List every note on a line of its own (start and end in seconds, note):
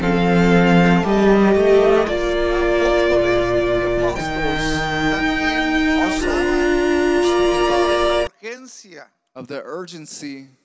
0.00 1.03 F3
0.00 1.03 C4
0.00 1.02 A4
0.00 1.05 F5
1.02 1.55 G3
1.02 2.07 G4
1.02 7.23 A#4
1.02 2.08 D#5
1.55 2.07 A3
2.07 3.11 A#3
2.07 4.14 F4
2.07 4.15 D5
3.11 4.14 A#2
4.15 5.18 D#3
4.15 6.20 D#4
4.15 6.21 G5
5.18 6.20 D#4
6.20 7.23 D4
6.20 8.27 F4
6.20 8.27 A#5
7.23 8.27 A#3
7.23 8.27 D5